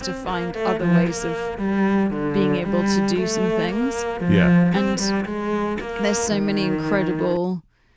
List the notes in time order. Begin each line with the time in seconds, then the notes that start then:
0.00 C4
0.28 A#3
0.54 A3
0.80 F3
1.07 A#3
1.58 G3
2.10 D3
2.63 G3
3.16 A3
3.69 A#3
4.20 F3
4.74 C4
4.98 G3
5.25 G#3
5.80 A#3
6.30 D#3